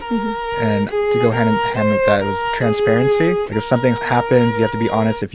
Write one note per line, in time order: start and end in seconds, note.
0.00 0.87 A#4
0.90 1.32 G#4
1.32 1.75 A#4
1.75 2.18 C5
2.19 2.60 A#4
2.60 3.47 G#4
3.51 5.22 A#4